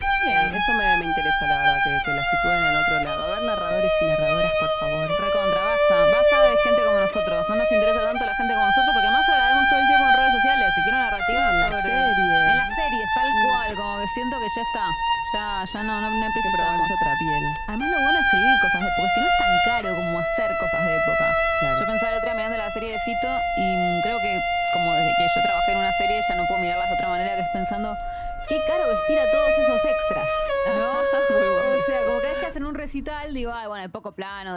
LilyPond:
\new Staff \with { instrumentName = "violin" } { \time 4/4 \tempo 4 = 59 g''8 gis''8 g''4 f''4 dis''4~ | dis''4 d''2 dis''4 | g''2. f''8 g''8~ | g''8 a''4 ais''2 a''8~ |
a''4. g''4 f''4 e''8~ | e''2~ e''8 f''4.~ | f''1 | dis''2 cis''2 | }